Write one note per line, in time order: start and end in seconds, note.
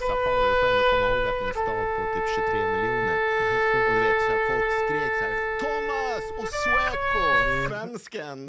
0.00 1.54 B4
1.55 6.51 A4
6.51 6.90 D5
6.91 7.68 C#5